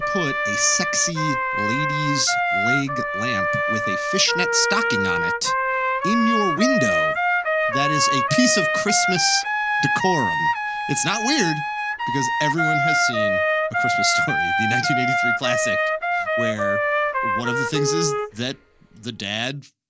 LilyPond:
\new Staff \with { instrumentName = "trumpet" } { \time 4/4 \tempo 4 = 105 d''2 c''2 | f''4 d''2~ d''8 ais'8~ | ais'4. c''4 cis''4 dis''8~ | dis''8 f''8 dis''8 cis''4 dis''4 f''8 |
g''8 gis''4 ais''4 gis''4.~ | gis''4 ais''4 f''4 dis''4 | f''4 g''4 f''4 dis''4 | f''8 dis''8 d''4 c''8 ais'8 gis'4 | }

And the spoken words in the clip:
put a sexy lady's leg lamp with a fishnet stocking on it in your window, that is a piece of Christmas decorum. It's not weird because everyone has seen A Christmas Story, the 1983 classic, where one of the things is that the dad